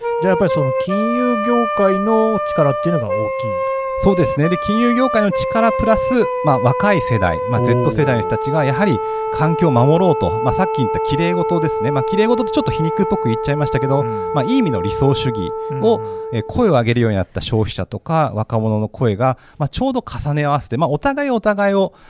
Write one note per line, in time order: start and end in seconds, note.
0.00 0.44 A#4
0.45 0.87 C5
0.87 3.06 D5
3.06 4.39 C5
4.40 5.29 D5
5.29 6.17 C5
6.18 7.95 B4
7.95 16.77 A4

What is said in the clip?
じゃあやっぱりその金融業界の力っていうのが大きい。そうですね。で金融業界の力プラス、まあ、若い世代、まあ、Z 世代の人たちがやはり環境を守ろうと、まあ、さっき言ったきれい事ですね、まあ、きれい事ってちょっと皮肉っぽく言っちゃいましたけど、うん、まあ、いい意味の理想主義を、うんえ声を上げるようになった消費者とか若者の声が、まあ、ちょうど重ね合わせて、まあ、お互いお互いを、